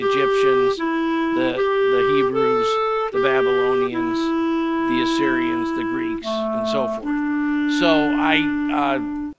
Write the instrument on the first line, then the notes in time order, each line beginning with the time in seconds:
clarinet
0.00 G4
0.77 E4
1.55 G4
2.32 A4
3.12 G4
3.91 E4
6.22 A3
7.02 D4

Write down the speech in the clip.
Egyptians, the, the Hebrews, the Babylonians, the Assyrians, the Greeks, and so forth. So I uh,